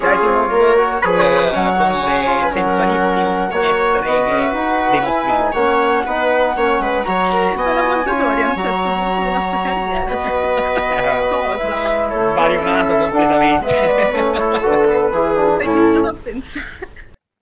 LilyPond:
<<
  \new Staff \with { instrumentName = "flute" } { \time 4/4 \tempo 4 = 119 cis''2. fis''8. gis''16~ | gis''4 fis''2 cis''4 | dis''8. e''16 fis''4 gis''4 fis''4~ | fis''2 ais''4 gis''4~ |
gis''4 ais''2. | dis''2. e''4 | cis''4 e''4 fis''4 e''8 d''8 | cis''4 b'2 a'4 | }
  \new Staff \with { instrumentName = "viola" } { \time 4/4 gis'4 ais'4 b'4 cis''4~ | cis''8. b'16 ais'2 cis''4 | b'2. cis''4 | b'4 cis''8 b'8 cis''8 ais'8 dis''4 |
cis''1 | b'1 | a'2. b'4~ | b'8 a'4. gis'4 e'4 | }
  \new Staff \with { instrumentName = "trombone" } { \time 4/4 f'4. fis'8 gis'4 cis'8 fis'8~ | fis'8 f'8 cis'2 fis'4~ | fis'2 e'8 dis'8 cis'4 | dis'4 cis'4 fis'2 |
f'4 fis'2.~ | fis'2. e'4~ | e'2 d'4 b4 | cis'8 e'8 fis'8 b8 e'8 d'8 cis'4 | }
  \new Staff \with { instrumentName = "bassoon" } { \time 4/4 cis'8 c'8 ais4 f4 fis4 | cis4 fis2 ais4 | b8 cis'8 dis'4 e'4 ais4 | b4 ais8 gis8 fis4 b4 |
cis'4 fis2. | b2. gis4 | a8 b8 cis'4 d'4 gis4 | a4 d4 e4 a,4 | }
>>